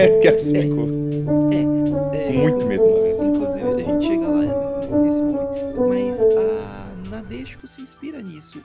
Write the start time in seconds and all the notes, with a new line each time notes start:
0.00 A3
0.41 D3
1.27 D4
1.91 C#4
2.34 B3
2.76 A3
3.18 D4
3.39 C#4
3.62 B3
3.85 D4
4.03 E4
4.24 D4
4.46 C#4
4.91 D4
5.31 C#4
5.77 B3
6.17 A3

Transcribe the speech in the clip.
que ela explicou. É. é com muito medo, na verdade. Inclusive, a gente chega lá nesse momento. Mas a Nadeshko se inspira nisso.